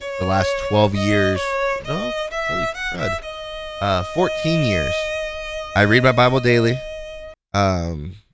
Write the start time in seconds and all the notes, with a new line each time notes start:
0.00 C#5
0.94 D#5
1.35 C#5
1.84 D#5
2.30 E5
2.74 F#5
2.99 E5
3.22 D#5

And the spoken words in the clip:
the last 12 years, no, holy crud, uh, 14 years, I read my Bible daily. Um,